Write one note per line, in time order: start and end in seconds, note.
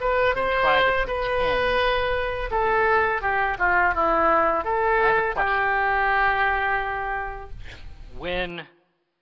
0.00 0.35 B4
0.35 1.06 C5
1.07 2.50 B4
2.51 3.21 A4
3.21 3.57 G4
3.58 3.94 F4
3.94 4.64 E4
4.64 5.35 A4
5.35 7.49 G4